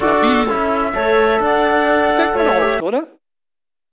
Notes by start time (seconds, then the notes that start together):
0.00 D4 F#4 A4 D5
0.46 C#4 E4 E5
0.94 A3 A4 C#5
1.39 D4 D5 F#5
2.33 A3 C#5 E5
2.58 G4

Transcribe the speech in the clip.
labil. Das denkt man doch oft, oder?